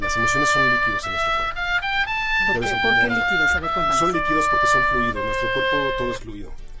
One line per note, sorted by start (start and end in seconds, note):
0.01 1.02 D5
1.02 1.54 E5
1.55 1.81 F5
1.81 2.06 G5
2.06 2.58 A5
2.61 3.09 G5
3.09 3.61 F5
3.62 4.13 E5
4.13 5.14 D5
5.14 6.18 C5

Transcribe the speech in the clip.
Las emociones son líquidos en nuestro cuerpo. ¿Por, Por qué, por qué líquidos? A ver, cuéntanos. Son líquidos porque son fluidos. Nuestro cuerpo todo es fluido.